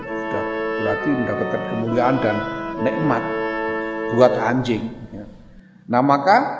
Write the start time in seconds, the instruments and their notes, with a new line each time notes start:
0.00 bassoon A3, saxophone E4, oboe A4, clarinet C#5
0.93 bassoon G#3, saxophone F#4, clarinet D#5
1.41 bassoon F#3
1.85 bassoon G#3, saxophone E4, oboe B4, clarinet E5
2.74 bassoon A3, oboe A4, clarinet C#5